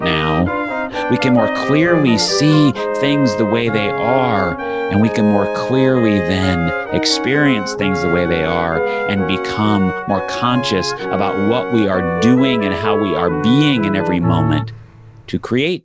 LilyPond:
<<
  \new Staff \with { instrumentName = "trumpet" } { \time 4/4 \tempo 4 = 131 dis''4 f''4 g''8 f''8 dis''4 | d''8 dis''16 f''16 d''4 c''2 | f''2 g''4 gis''4~ | gis''4 dis''4 f''4 fis''4~ |
fis''4 f''4 fis''4 f''4 | fis''2 gis''2 | fis''2 d''4 e''8 d''8 | cis''4 b'2 a'4 | }
  \new Staff \with { instrumentName = "horn" } { \time 4/4 ais'4 b'8 c''8 d''4. c''8~ | c''8 b'16 a'16 b'4 c''2 | gis'2 ais'4 c''4~ | c''2 cis''8 c''8 ais'4 |
gis'2 ais'4 gis'4 | fis'4 ais'4 b'8 cis''16 dis''16 cis''8 gis'8 | ais'2 b'2 | a'2 gis'4 e'4 | }
  \new Staff \with { instrumentName = "trombone" } { \time 4/4 g'4 f'8 dis'8 d'4 dis'8 g'8 | gis'8 d'8 g'8 f'8 dis'2 | cis'2. dis'4~ | dis'4 gis'2 dis'8 cis'8 |
c'4 cis'2 b4 | cis'4 fis'2 f'4 | cis'2 fis'4 e'4~ | e'4 fis'4 e'8 d'8 cis'4 | }
  \new Staff \with { instrumentName = "tuba" } { \time 4/4 dis'4 d'8 c'8 b4 c'4 | f4 g4 gis2 | cis4 cis'8 c'8 ais4 gis4~ | gis2 cis'4 dis'4 |
gis4 cis4 fis4 gis4 | ais4 fis4 cis'4 cis4 | fis2 b8 a8 gis4 | a4 d4 e4 a,4 | }
>>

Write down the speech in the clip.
now, we can more clearly see things the way they are, and we can more clearly then experience things the way they are and become more conscious about what we are doing and how we are being in every moment to create